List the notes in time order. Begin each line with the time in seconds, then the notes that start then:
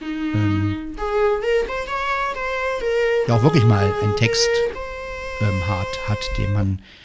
0.01 D#4
0.97 G#4
1.42 A#4
1.68 C5
1.87 C#5
2.34 C5
2.80 A#4
3.30 G#4
4.23 A#4
4.75 C5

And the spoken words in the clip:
ähm, ja auch wirklich mal einen Text ähm, hat, hat, den man